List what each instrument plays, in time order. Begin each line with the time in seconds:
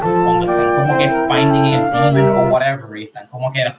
0.00 double bass F3, horn F4, saxophone A4, flute A5
0.45 double bass A#3, saxophone D5, flute G5
0.86 double bass C4, horn E4, saxophone C5
1.09 saxophone A#4
1.28 double bass C#4, saxophone A4, flute A5
1.49 flute G5
1.69 double bass D4, flute F5
1.91 double bass A#3, horn D4, saxophone D5
2.11 double bass G3, horn G4, saxophone A#4, flute E5
2.35 horn F4